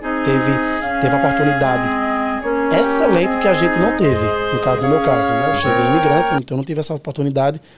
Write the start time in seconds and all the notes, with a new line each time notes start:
0.00 C4 D#4 G#4 D#5
0.81 C#4 F5
1.59 G#3 C4 D#5
2.41 A#3 C#4 C#5
2.80 G4
3.21 C4 G#4 D#5
3.61 D#4
3.99 G#3 G#4 C5
4.80 C#4 C#5 F5
5.61 C4 A#4 G5
6.05 A#3